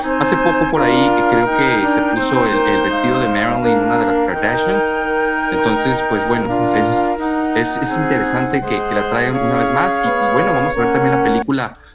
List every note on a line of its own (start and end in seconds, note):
0.00 0.74 C4
0.00 0.71 D#4
0.00 0.74 G#5
0.07 0.74 C5
0.74 1.44 D4
0.74 1.46 F4
0.74 2.15 A#4
0.74 1.45 F5
1.44 1.80 D#4
1.44 3.60 D#4
1.44 2.88 G5
1.82 2.17 D4
2.15 2.51 C4
2.15 3.58 C5
2.51 2.87 A#3
2.87 3.58 G#3
2.87 4.29 F5
3.60 4.31 A#3
3.60 4.31 D4
3.60 7.86 A#4
4.29 5.74 D#3
4.29 6.47 D#4
4.29 6.43 G5
5.74 6.46 D#4
6.46 7.17 D4
6.46 7.17 F4
6.46 7.17 F5
7.17 8.60 D#4
7.17 7.89 D#4
7.17 9.30 F#5
7.86 8.60 C4
7.86 8.57 G#4
8.60 9.31 G#3
8.60 10.74 G#4
8.60 9.32 C5
9.30 10.03 C#4
9.30 11.42 C#5
9.30 10.73 F5
10.03 10.74 B3
10.74 11.42 A#3
10.74 11.42 C#4
10.74 11.42 F#5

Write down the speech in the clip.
Hace poco por ahí eh, creo que se puso el, vestido de Marilyn, una de las Kardashians. Entonces, pues bueno, es, es, interesante que, la traigan una vez más. Y, bueno, vamos a ver también la película